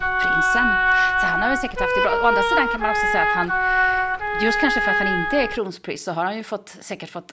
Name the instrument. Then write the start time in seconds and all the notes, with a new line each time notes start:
oboe
0.00 F#4
1.76 B4
2.07 A#4
2.79 G#4
3.47 F#4
4.19 G#4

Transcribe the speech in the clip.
prinsen. Så han har väl säkert haft det bra. Å andra sidan kan man också säga att han just kanske för att han inte är kronprins så har han ju fått, säkert fått